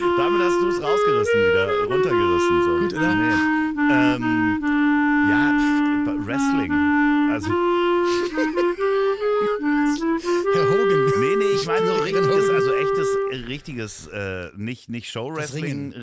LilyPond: \new Staff \with { instrumentName = "clarinet" } { \time 4/4 \tempo 4 = 144 f'2 gis'4 ais'4 | gis'8 fis'8 f'2 dis'4~ | dis'4 d'4 dis'4 d'4~ | d'2. cis'4 |
d'4.~ d'16 dis'16 f'2 | dis'8 f'8 g'4 gis'4 d'4 | e'8 f'8 g'2. | a'4 g'2. | }